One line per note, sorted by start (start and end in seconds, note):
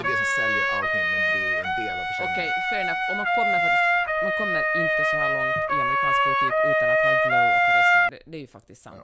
0.03 0.81 C#5
0.81 1.63 D#5
1.63 3.25 F#5
3.25 4.06 F5
4.07 5.68 D#5
5.68 6.49 C#5
6.49 7.29 D#5
7.29 8.09 F5